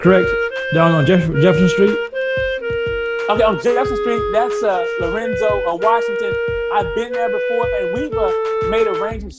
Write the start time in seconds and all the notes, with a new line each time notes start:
0.02 A#4
0.50 C5
1.32 A#4
2.12 C5
2.60 A#4
3.67 G#4
4.71 A#4
5.20 B4
5.77 A#4
7.08 B4
8.09 A4